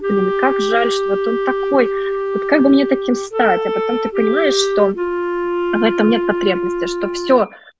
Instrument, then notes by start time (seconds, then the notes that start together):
clarinet
0.00 G4
3.30 A4
4.12 G4
4.94 F4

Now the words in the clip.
блин, как жаль, что вот он такой, вот как бы мне таким стать, а потом ты понимаешь, что в этом нет потребности, что все...